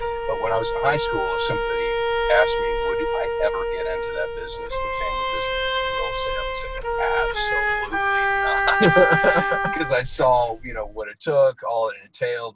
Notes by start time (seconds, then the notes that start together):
0.00 A#4
4.70 C5
6.83 A#4
7.34 G#4
7.91 G4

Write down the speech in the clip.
But when I was in high school, if somebody asked me, would I ever get into that business, the family business of real estate, I would say absolutely not, because I saw you know what it took, all it entailed.